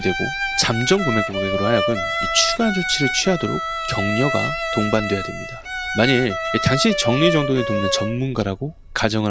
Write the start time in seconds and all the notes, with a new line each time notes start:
0.00 G5
0.70 F#5
0.97 E5
1.33 D5
1.94 E5
2.60 F#5
3.23 E5
5.64 F#5
6.28 E5
6.88 D5
7.56 C#5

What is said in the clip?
되고 잠정 구매 고객으로 하여금 이 추가 조치를 취하도록 격려가 동반돼야 됩니다. 만일 당신이 정리 정돈을 돕는 전문가라고 가정을